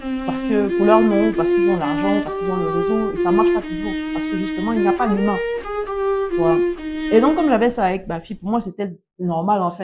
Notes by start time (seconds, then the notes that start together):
0.00 C4
0.68 F4
1.10 E4
1.35 F4
1.81 D4
2.26 G4
3.15 F4
3.62 D#4
4.75 F4
4.98 G4
5.06 G#4
5.16 A#4
5.64 G#4
5.86 G4
6.30 F4
6.78 D#4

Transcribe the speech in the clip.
parce que, pour leur nom, parce qu'ils ont l'argent, parce qu'ils ont le réseau, et ça marche pas toujours. Parce que justement, il n'y a pas l'humain. Tu vois? Et donc, comme j'avais ça avec ma fille, pour moi, c'était normal, en fait.